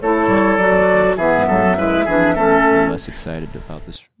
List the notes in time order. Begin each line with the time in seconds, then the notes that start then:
0.00 A3 E4 A4 C#5
0.28 G3
0.56 F#3 F#4 D5
1.16 E3 B3 G#4 E5
1.47 F#3 A4
1.77 G#3 E4 B4
2.05 E3 D4 G#4
2.34 A3 C#4 A4